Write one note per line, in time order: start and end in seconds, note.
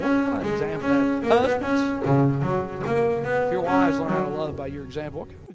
0.00 0.41 C#4
0.42 0.81 G#3
0.81 1.22 C#4
1.22 1.42 A#3
1.43 1.61 B3
1.61 2.02 C#4
2.05 2.41 C#3
2.41 2.82 F#3
2.86 3.24 A#3
3.24 3.65 B3
3.66 4.06 C#4
4.06 4.46 F#3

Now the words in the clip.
what kind of example do they have? Husbands, your wives learn how to love by your example, what kind of